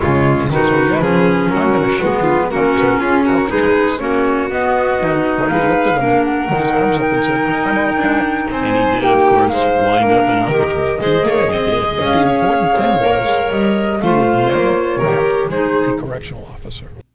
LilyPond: <<
  \new Staff \with { instrumentName = "flute" } { \time 4/4 \tempo 4 = 120 cis''4 b'2 ais'4 | b'4 ais'4 gis'8 ais'8 b'4 | cis''4 dis''2 f''4~ | f''8 fis''4. g''2~ |
g''4 gis''4 g''4 f''4~ | f''4 dis''2. | f''2. dis''4 | f''4 cis''2 c''4 | }
  \new Staff \with { instrumentName = "violin" } { \time 4/4 f'4 fis'4 gis'4 fis'4~ | fis'8 f'8 fis'4 f'8 fis'8 gis'4 | fis'2. b'4 | ais'1~ |
ais'4 c''4 g'4 c''4 | ais'2 c''8 cis''8 dis''4~ | dis''8 cis''2.~ cis''8 | c''2 ais'4 gis'4 | }
  \new Staff \with { instrumentName = "clarinet" } { \time 4/4 gis4 dis'4 cis'2 | b4 cis'2 dis'4 | cis'4 b4 dis'2 | d'4 dis'2.~ |
dis'1 | d'4 g'4 gis'2~ | gis'2 ais'2 | f'2 g'4 dis'4 | }
  \new Staff \with { instrumentName = "double bass" } { \time 4/4 cis4 dis4 f4 fis4 | gis4 ais8 b8 cis'4 gis4 | ais4 b2 gis4 | ais4 dis2 dis'4 |
d'4 c'4 ais4 gis4 | ais4 dis4 gis8 ais8 c'8 gis8 | cis'4. c'8 ais8 gis8 g4 | a4 ais4 dis4 gis4 | }
>>